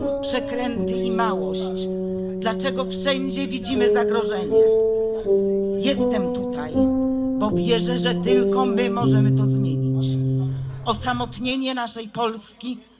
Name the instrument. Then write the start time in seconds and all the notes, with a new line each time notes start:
tuba
0.00 C#4
0.75 F#3
3.73 G#3
4.49 A3
5.25 G3
5.97 B3
6.73 C4
7.51 F3
8.25 G3
9.00 C3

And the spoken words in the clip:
przekręty i małość? Dlaczego wszędzie widzimy zagrożenie? Jestem tutaj, bo wierzę, że tylko my możemy to zmienić. Osamotnienie naszej Polski